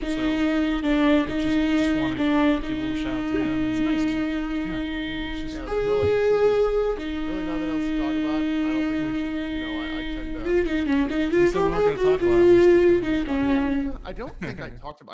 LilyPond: \new Staff \with { instrumentName = "viola" } { \time 4/4 \tempo 4 = 138 dis'2 d'4 dis'4~ | dis'4 d'4 dis'2~ | dis'1~ | dis'4 gis'2. |
dis'1~ | dis'1 | f'8 dis'8 cis'8 dis'8 f'8 g'8 gis'8 fis'8 | f'2 dis'8 cis'4. | }